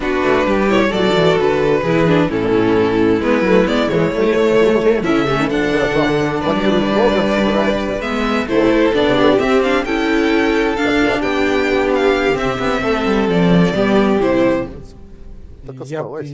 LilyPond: <<
  \new Staff \with { instrumentName = "violin" } { \time 4/4 \tempo 4 = 131 b'4. cis''8 d''4 b'4~ | b'4 a'2 b'4 | d''8 cis''2~ cis''8 e''4 | fis''2 d''2~ |
d''4. e''4 c''4 d''8~ | d''8 e''8 f''8 g''2 f''8~ | f''8 g''4. f''4 e''4~ | e''4 d''2 c''4 | }
  \new Staff \with { instrumentName = "violin" } { \time 4/4 fis'4 g'4 a'2 | gis'4 e'2.~ | e'2. a'4~ | a'2 b'2~ |
b'2~ b'8 a'4. | g'4. a'2~ a'8~ | a'8 g'2.~ g'8 | a'2 g'2 | }
  \new Staff \with { instrumentName = "viola" } { \time 4/4 d'4. e'8 fis'2 | e'8 d'8 cis'2 b8 a8 | b8 gis8 a2 e'8 cis'8 | d'1~ |
d'4. b4 e'4 d'8~ | d'8 c'8 d'8 e'2 d'8~ | d'2. c'4~ | c'2 b4 e'4 | }
  \new Staff \with { instrumentName = "cello" } { \time 4/4 b8 a8 g4 fis8 e8 d4 | e4 a,2 gis8 fis8 | gis8 e8 a2 cis'8 a8 | d'4 d4 g2~ |
g4. gis4 a4 b8~ | b8 c'4 cis'2 d'8~ | d'8 b2~ b8 c'8 b8 | a8 g8 f4 g4 c4 | }
>>